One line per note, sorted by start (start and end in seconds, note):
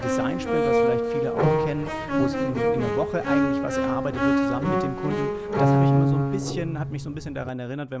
0.00 0.45 C4
0.45 1.37 A#3
1.42 1.86 D#3
1.86 2.08 D#4
2.08 2.31 C#4
2.31 2.54 C4
2.55 2.78 A#3
2.78 3.23 G#3
3.23 3.68 C#4
3.68 4.14 C4
4.15 4.62 C#4
4.63 5.08 F#3
5.08 5.54 G#3
5.56 6.48 C#3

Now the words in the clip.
Design-Sprint, was vielleicht viele auch kennen, wo es um in der Woche eigentlich was erarbeitet wird zusammen mit dem Kunden. Das habe ich immer so ein bisschen, hat mich so ein bisschen daran erinnert, wenn